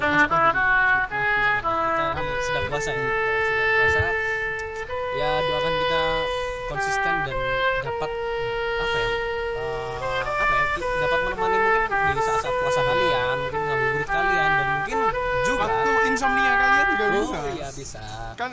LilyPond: \new Staff \with { instrumentName = "oboe" } { \time 4/4 \tempo 4 = 111 d'8 e'8 fis'4 gis'4 e'4 | b'4 a'2.~ | a'4 b'2.~ | b'8 g'4 c''4 ais'4.~ |
ais'2~ ais'8 c''8 d''4 | b'4 a'4 g'8 a'8 b'4~ | b'4 a'4 g'4. a'8 | b'4 a'4 g'2 | }